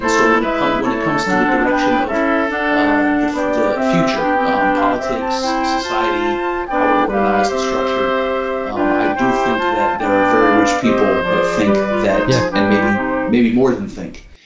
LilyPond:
<<
  \new Staff \with { instrumentName = "flute" } { \time 4/4 \tempo 4 = 144 c''4 e''4 cis''4 fis''4 | g''4 e''4 fis''2 | d''4 e''4 g''4. f''8 | e''8 a''8 g''4 a''2 |
g''4 f''4 e''2~ | e''4 g''2 a''4 | g''4 f''4 dis''4 d''4~ | d''4 c''4 b'4 c''4 | }
  \new Staff \with { instrumentName = "oboe" } { \time 4/4 a'4 b'4 a'2 | b'4 a'2. | g'1~ | g'4 c''2. |
d''4 b'4 c''2~ | c''4 b'4 c''2 | d''2 c''2 | b'4 c''8 gis'8 g'2 | }
  \new Staff \with { instrumentName = "clarinet" } { \time 4/4 e'2. d'4~ | d'4 e'4 d'2~ | d'4 c'4 d'8 c'8 d'4 | c'4 e'4 f'2 |
d'4 g'2.~ | g'4 f'4 g'4 f'4 | d'2 g'4 gis'4 | g'8 f'8 dis'4 d'8 dis'16 f'16 dis'4 | }
  \new Staff \with { instrumentName = "bassoon" } { \time 4/4 a4 gis4 a4 fis8 c'8 | b4 cis'4 d'2 | b4 c'4 b2 | c'2 f'2 |
b4 g4 c'2~ | c'4 d'4 e'4 f'4 | b2 c'4 f4 | g4 gis8 f8 g4 c4 | }
>>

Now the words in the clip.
and so when it come when it comes to the direction of uh, the, the future um, politics society how we're organized and structured um, I do think that there are very rich people that think that, Yeah. and maybe maybe more than think